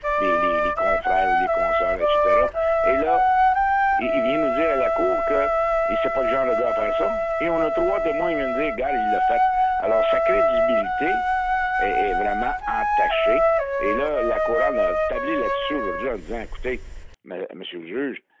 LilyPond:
\new Staff \with { instrumentName = "flute" } { \time 4/4 \tempo 4 = 119 d''4. e''8 fis''4 e''4 | d''4 e''4 fis''4 g''4 | e''1~ | e''1~ |
e''4. fis''2 e''8~ | e''4. fis''2~ fis''8~ | fis''4 gis''4 e''4 cis''4 | dis''2 cis''2 | }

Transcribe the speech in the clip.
les, confrères ou les consoeurs, etc. Et là, il, vient nous dire à la cour que c'est pas le genre de gars à faire ça. Et on a trois témoins qui viennent dire, gars, il l'a fait. Alors, sa crédibilité est, vraiment entachée. Et là, la couronne a tablé là-dessus aujourd'hui en disant, écoutez, monsieur le juge,